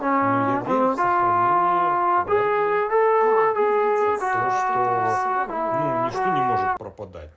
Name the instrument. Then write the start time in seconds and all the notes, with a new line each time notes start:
trombone
0.00 C#4
0.66 C4
0.97 F4
2.28 G#4
2.90 A4
3.54 G#4
4.20 F#4
5.48 E4
6.13 F#4